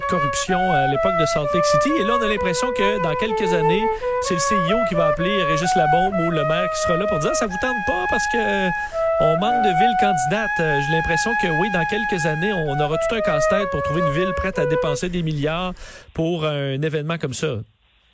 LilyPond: \new Staff \with { instrumentName = "flute" } { \time 4/4 \tempo 4 = 128 cis''4 fis''4 e''4 d''4 | cis''4 b'2 a'4~ | a'8 b'8 cis''4 e''8 d''8 cis''4 | fis''4 e''8 dis''2~ dis''8 |
gis''2. e''4 | fis''2 gis''2~ | gis''2. fis''8 e''8 | dis''4 cis''2 b'4 | }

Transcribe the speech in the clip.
de corruption à l'époque de Salt Lake City. Et là, on a l'impression que dans quelques années, c'est le CEO qui va appeler Régis Labaume ou le maire qui sera là pour dire ça vous tente pas parce que on manque de villes candidates. J'ai l'impression que oui, dans quelques années, on aura tout un casse-tête pour trouver une ville prête à dépenser des milliards pour un événement comme ça.